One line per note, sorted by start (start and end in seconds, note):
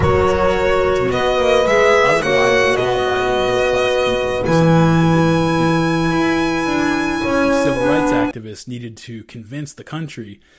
0.00 1.09 F#3
0.00 1.65 F#4
0.00 1.10 A#4
0.00 1.11 C#5
1.10 1.37 B3
1.10 2.22 B4
1.10 1.67 D#5
1.37 1.65 A#3
1.66 2.21 G#3
1.66 2.22 G#4
1.66 2.21 E5
2.21 2.78 A#3
2.21 4.43 F#4
2.21 2.77 C#5
2.21 2.76 F#5
2.76 4.45 B3
2.76 7.21 B4
2.76 4.43 D#5
4.43 6.10 E3
4.43 7.76 E4
4.43 8.31 G#5
6.10 6.66 E4
6.66 7.21 D4
7.21 7.80 C#4
7.21 7.74 C#5
7.74 8.31 B3
7.74 8.31 D4
7.74 8.30 B4